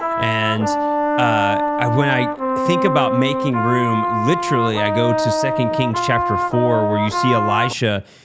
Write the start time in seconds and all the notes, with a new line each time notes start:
0.00 E4
0.60 D4
2.37 C4
3.53 F4
4.76 D#4
5.93 F4
6.51 D#4
7.11 F4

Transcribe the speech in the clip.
And uh, I, when I think about making room, literally, I go to Second Kings chapter four, where you see Elisha